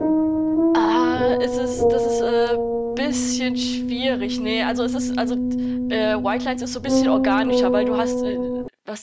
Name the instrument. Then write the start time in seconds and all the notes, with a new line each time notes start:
tuba
0.00 D#4
0.56 E4
1.17 B3
1.78 A#3
2.98 B3
6.88 C4
7.45 B3